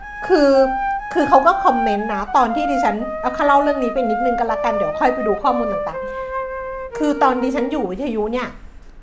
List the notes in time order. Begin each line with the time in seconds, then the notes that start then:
0.00 G#5
0.52 G5
0.98 G#5
1.49 G5
1.97 G#5
2.25 F#5
2.34 G#5
2.47 F5
2.96 D#5
3.95 F5
4.46 D5
4.91 D#5
5.41 D5
5.92 C5
6.90 A#4